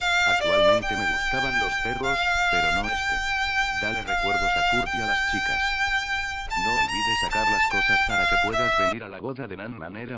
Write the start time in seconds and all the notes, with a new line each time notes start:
0.00 F5
0.40 D5
0.82 G5
2.02 F5
2.83 G5
4.07 F5
4.85 G5
6.50 A5
6.88 A#5
7.30 A5
7.70 G5
8.09 F5
8.52 E5